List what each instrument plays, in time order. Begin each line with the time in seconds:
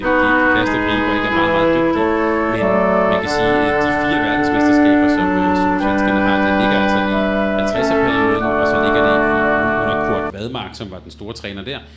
0.00 bassoon B3, clarinet D#4, oboe F#4, flute B4
0.64 bassoon G#3, oboe G#4
1.28 bassoon E3, clarinet E4
1.94 bassoon A3, oboe A4, flute C#5
2.56 bassoon F#3, clarinet A3, flute D5
3.23 bassoon D3, clarinet D4, flute F#5
4.53 bassoon D4
5.16 bassoon F#3, flute A5
5.78 bassoon G3, oboe B4, flute G5
7.10 flute E5
7.73 bassoon A3, clarinet C#4, oboe A4
8.07 flute D5
8.39 bassoon D3, clarinet A3, oboe F#4